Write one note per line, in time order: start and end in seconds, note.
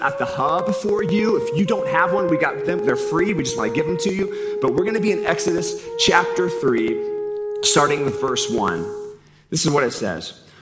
0.00 0.41 C#5
0.41 0.83 C5
0.83 1.64 A#4
1.64 2.46 C5
2.46 3.30 G#4
3.31 4.14 A#4
4.17 5.82 G#4
5.82 6.66 A#4
6.68 9.18 G#4